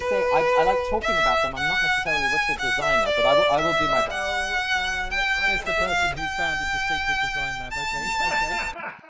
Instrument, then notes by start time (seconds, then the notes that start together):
violin
0.00 B4
1.01 E5
1.56 F#5
2.05 G#5
2.58 F#5
2.81 E5
3.05 D5
3.58 E5
4.10 F#5
5.10 G5
5.66 E5
5.87 F5
6.16 G5
7.70 A5